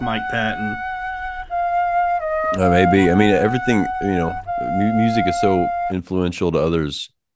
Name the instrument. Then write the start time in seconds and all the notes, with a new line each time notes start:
flute
0.00 F#5
1.49 F5
2.20 D#5
2.60 F5
2.95 F#5
4.45 F5